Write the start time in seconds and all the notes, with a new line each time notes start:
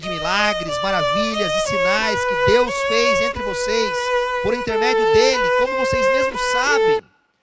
0.02 D#5
0.68 D5
1.32 D#5
1.65 C#5
2.00 B4
2.67 C#5
3.34 B4
4.68 A4
5.32 B4
5.65 C5
6.33 B4
6.68 A4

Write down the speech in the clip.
de milagres, maravilhas e sinais que Deus fez entre vocês, por intermédio dele, como vocês mesmos sabem,